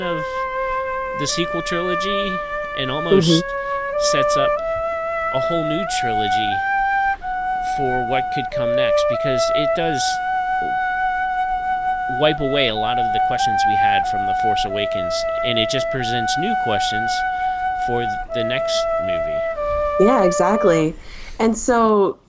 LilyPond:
\new Staff \with { instrumentName = "flute" } { \time 4/4 \tempo 4 = 92 c''2 d''2~ | d''4 cis''4 d''4 e''4~ | e''4 fis''4 g''4 fis''4~ | fis''4 d''4 e''4 fis''4~ |
fis''2. e''8 fis''8~ | fis''8 g''4 fis''4 e''4.~ | e''8 fis''2.~ fis''8 | e''2 d''2 | }